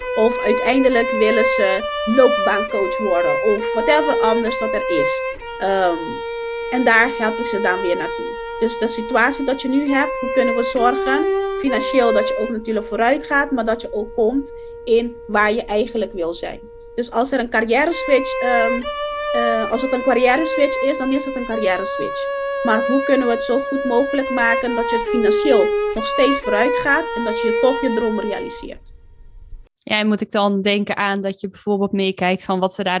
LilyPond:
\new Staff \with { instrumentName = "violin" } { \time 4/4 \tempo 4 = 67 b'4 c''4 d''4 c''4 | ais'4 c''4 ais'2~ | ais'2. c''4 | g'4 c''4 ais'2~ |
ais'1 | c''4 d''4 c''2 | cis''2. c''8 ais'8 | gis'4 cis''8 b'8 ais'2 | }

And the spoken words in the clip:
Of uiteindelijk willen ze loopbaancoach worden of whatever anders dat er is. Um, en daar help ik ze dan weer naartoe. Dus de situatie dat je nu hebt, hoe kunnen we zorgen financieel dat je ook natuurlijk vooruit gaat, maar dat je ook komt in waar je eigenlijk wil zijn. Dus als er een carrière switch, um, uh, als het een carrière switch is, dan is het een carrière switch. Maar hoe kunnen we het zo goed mogelijk maken dat je financieel nog steeds vooruit gaat en dat je toch je droom realiseert? Ja, en moet ik dan denken aan dat je bijvoorbeeld meekijkt van wat ze daar